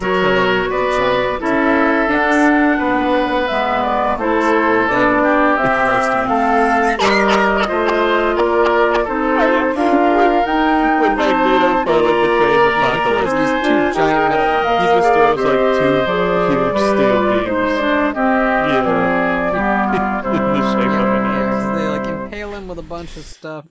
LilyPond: <<
  \new Staff \with { instrumentName = "flute" } { \time 4/4 \tempo 4 = 86 cis''4 d''4 e''4 fis''4~ | fis''4 e''8 d''8 c''4 d''4 | e''4 f''4 dis''2 | d''4 c''4 f''4 g''4 |
a''4 ais''2 gis''4 | g''4 f''4 dis''4 d''4~ | d''4 c''8 d''8 dis''4 d''4~ | d''4 c''2. | }
  \new Staff \with { instrumentName = "oboe" } { \time 4/4 ais'4 b'4 a'2 | b'2 a'4. g'8~ | g'4 a'4 ais'4 c''4 | ais'4 a'4 ais'2 |
c''4 d''2 c''4 | ais'8 dis''4 d''8 c''2 | b'4 c''4 g'4 gis'4 | g'8 f'8 e'2. | }
  \new Staff \with { instrumentName = "clarinet" } { \time 4/4 fis'2 e'4 d'4~ | d'4 b4 e'4 d'4 | c'2 g'4 f'4~ | f'4 dis'4 f'4 dis'4~ |
dis'4 f'4 ais'4 dis'8 f'8 | g'16 gis'16 ais'4 gis'8 g'4 gis'4 | g'8 f'8 dis'8 d'8 c'2 | b4 g2. | }
  \new Staff \with { instrumentName = "bassoon" } { \time 4/4 fis4 b4 cis'4 d'4 | b4 gis4 a4 b4 | c'4 a4 g4 a4 | ais4 c'4 d'4 dis'4 |
c'4 ais2 c'8 d'8 | dis'4 ais4 c'4 f4 | g4 gis4 c'4 f4 | g4 c2. | }
>>